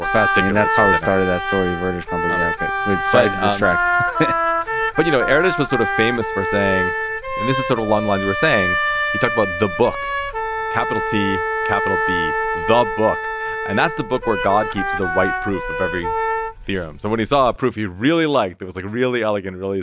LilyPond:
\new Staff \with { instrumentName = "oboe" } { \time 4/4 \tempo 4 = 116 g'4 a'4 g'2 | a'4 g'2 f'4 | e'4 a'8 g'8 f'4 g'4 | a'2 c''4 d''4~ |
d''2. cis''4 | a'1~ | a'2.~ a'8 b'8 | a'8 g'8 fis'4 b'4 a'4 | }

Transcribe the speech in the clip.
that's fascinating. That's how it started. That story of Erdős number. Um, yeah, okay. But sorry but, to um, distract. But you know, Erdős was sort of famous for saying, and this is sort of along the lines you were saying. He talked about the book, capital T, capital B, the book, and that's the book where God keeps the right proof of every theorem. So when he saw a proof he really liked, it was like really elegant, really